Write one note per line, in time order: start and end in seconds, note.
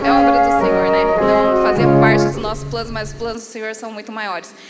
0.00 1.17 C#4
0.00 0.59 C#4
0.00 0.59 G#4
0.00 0.60 F5
0.59 1.17 F#3
0.59 1.16 A#4
0.59 1.76 D#5
1.16 1.77 G#3
1.16 1.75 C4
1.16 1.46 G#4
1.47 1.76 F#4
1.75 2.35 C#3
1.75 2.33 G#3
1.75 2.35 F4
1.75 2.34 C#5